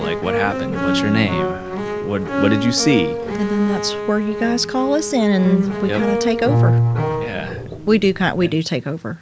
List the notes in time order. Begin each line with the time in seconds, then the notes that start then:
0.00 G#3
0.23 A#3
0.47 C4
0.75 C#4
1.26 F#3
1.76 G#3
2.27 C#4
2.77 A#3
3.29 G#3
5.44 G3
5.69 G#3
5.97 A#3
6.46 A#2
6.98 D#3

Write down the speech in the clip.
Like, what happened? What's your name? What What did you see? And then that's where you guys call us in, and we Yep. kind of take over. Yeah, We do kind. We do take over.